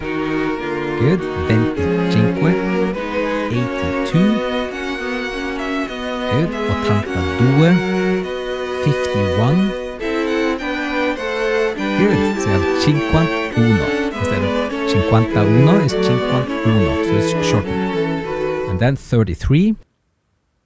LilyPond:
<<
  \new Staff \with { instrumentName = "violin" } { \time 4/4 \tempo 4 = 102 ais'2 fis'4 gis'4 | ais'4 b'4 cis''4 dis''4 | fis''4. e''8 dis''4 e''4 | fis''2 dis''2~ |
dis''4 e''8 fis''8 g''4 fis''4 | g''8 a''4. g''4 fis''4 | e''8 d''8 cis''4 b'4 d''4 | cis''4 b'4 a'4 b'4 | }
  \new Staff \with { instrumentName = "violin" } { \time 4/4 fis'4 f'4 dis'4 cis'4~ | cis'4 b8 gis'8 fis'2~ | fis'2. gis'4 | fis'4 ais'4 b'2~ |
b'4 a'4 b'4 c''4 | b'8 a'8 g'4 cis''4 a'4 | b'4 a'4 gis'4 fis'4 | e'8 a'4 gis'8 a'2 | }
  \new Staff \with { instrumentName = "viola" } { \time 4/4 dis'4 ais2 gis4 | fis8 ais8 dis'4 cis'4 b4 | cis'8 b8 cis'4 b2 | cis'4 fis'2.~ |
fis'4 e'4 d'4 a'4 | d'4 e'2 d'8 cis'8 | b4 cis'8 e'4. a8 b8 | cis'16 d'16 e'4 d'8 cis'4 fis'4 | }
  \new Staff \with { instrumentName = "cello" } { \time 4/4 dis4 d4 dis4 f4 | fis4 gis4 ais4 b4 | ais2 b4 gis4 | ais4 fis4 b2~ |
b4 c'4 b4 a4 | g4 c'8 b8 a4 d'4 | gis4 a4 e4 fis8 gis8 | a4 e4 fis8 e8 dis4 | }
>>